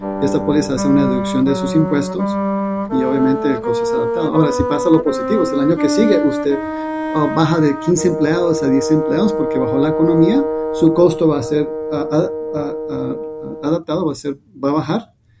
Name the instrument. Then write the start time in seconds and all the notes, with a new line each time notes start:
bassoon
0.00 G2
0.75 G3
1.44 F#3
2.17 G3
2.88 A3
3.62 A#3
4.31 B3
5.04 C4
5.75 D4
6.49 D#4
7.95 D#3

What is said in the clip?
y esta póliza hace una deducción de sus impuestos y obviamente el costo es adaptado. Ahora, si pasa lo positivo, si el año que sigue usted uh, baja de 15 empleados a 10 empleados porque bajó la economía, su costo va a ser adaptado, va a, ser, va a bajar